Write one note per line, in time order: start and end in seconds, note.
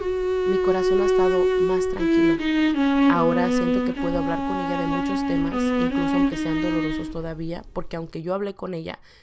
0.00 1.97 F#4
1.99 2.38 E4
2.39 2.74 D#4
2.74 3.14 C#4
3.14 3.93 B3
3.96 5.52 C#4
5.52 5.90 B3
5.90 6.30 C#4
6.32 7.11 D#4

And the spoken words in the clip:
mi corazón ha estado más tranquilo. Ahora siento que puedo hablar con ella de muchos temas, incluso aunque sean dolorosos todavía, porque aunque yo hablé con ella